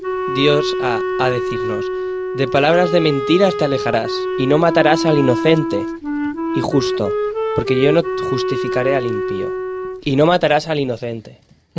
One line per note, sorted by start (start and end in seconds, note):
0.00 2.67 F#4
2.67 4.00 G#4
4.00 4.64 F#4
4.64 5.98 E4
6.01 6.33 D4
6.33 6.66 E4
6.67 7.00 F#4
7.00 7.32 G#4
7.32 7.64 A4
7.64 7.98 G4
8.00 10.00 F#4